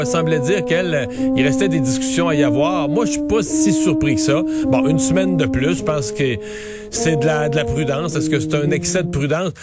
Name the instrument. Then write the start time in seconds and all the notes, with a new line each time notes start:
tuba
0.00 B3
1.16 C4
2.28 D4
3.48 D#4
4.62 C4
5.77 G#3
6.95 A#3
8.08 D#3
8.62 F3